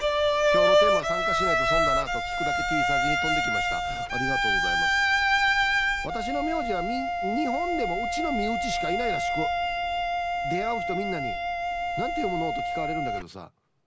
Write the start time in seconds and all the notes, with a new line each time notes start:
0.00 D5
1.02 E5
2.06 F5
4.09 G5
6.08 F5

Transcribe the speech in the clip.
今日のテーマは参加しないと損だなと聞くだけ T サージに飛んできました。ありがとうございます。私の名字はみ日本でもうちの身内しかいないらしく出会う人みんなに「何て読むの?」と聞かれるんだけどさ。